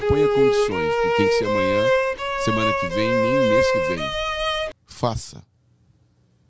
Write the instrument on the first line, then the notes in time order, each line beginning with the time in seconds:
violin
0.00 G#4
0.71 A#4
1.43 C5
2.18 C#5
2.89 C5
3.97 D#5